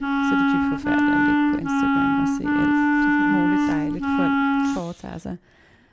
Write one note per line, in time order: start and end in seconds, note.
0.00 0.80 C#4
0.82 1.61 D4
1.61 2.41 C#4
2.41 3.98 D4
3.98 4.78 C#4